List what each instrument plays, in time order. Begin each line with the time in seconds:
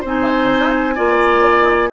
0.00 bassoon C4, clarinet D#4, oboe C5
0.06 flute G#5
0.95 bassoon A#3, clarinet F4, oboe D5